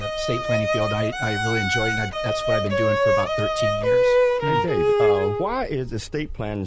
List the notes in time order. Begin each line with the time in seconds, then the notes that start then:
0.00 D#5
1.12 F#5
2.12 D#5
2.70 C#5
3.26 D#5
3.83 B4
4.39 A#4
4.67 G#4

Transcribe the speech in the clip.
the estate planning field. I, I really enjoyed it. I, that's what I've been doing for about 13 years. Hey, David, uh, why is estate planning